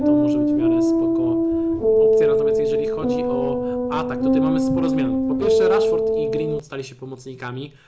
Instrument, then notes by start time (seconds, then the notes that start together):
tuba
0.00 D4
0.58 E4
1.81 A3
3.02 B3
4.20 C4
5.40 A3